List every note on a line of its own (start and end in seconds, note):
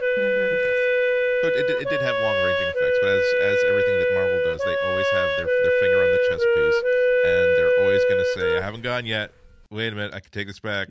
0.00 1.82 B4
1.84 2.74 C#5
2.74 4.56 B4
4.58 5.45 C#5
5.45 6.36 B4
6.37 6.82 A#4
6.82 8.38 B4
8.38 8.61 A#4